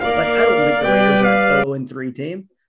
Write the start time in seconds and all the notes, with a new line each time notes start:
0.00 A#3 A#4 D5 F5
0.83 G3 B4 G5
1.23 F5